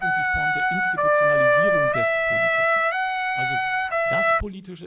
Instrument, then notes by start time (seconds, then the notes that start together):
trumpet
0.00 F#5
0.97 D5
1.93 E5
2.92 F#5
3.91 E5